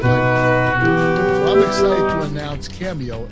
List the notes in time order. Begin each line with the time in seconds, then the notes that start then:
0.00 B2 D#4 F#4 B4
0.74 B3
0.80 E3 G4
1.14 F#3
1.52 G3 E4
1.88 D#4